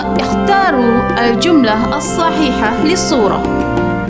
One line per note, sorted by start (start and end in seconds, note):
0.00 0.67 A3
0.00 0.67 C4
0.00 0.65 C5
0.00 0.68 F5
0.65 1.36 B3
0.65 2.03 G4
0.65 1.33 D5
0.65 1.34 G5
1.34 2.04 C4
1.34 3.38 C5
1.34 2.03 E5
2.05 2.73 F3
2.05 3.41 A4
2.05 4.08 F5
2.73 3.05 F4
3.05 3.39 D#4
3.40 4.08 D4
3.40 4.08 F4
3.40 4.08 A#4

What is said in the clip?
اختاروا الجملة الصحيحة للصورة.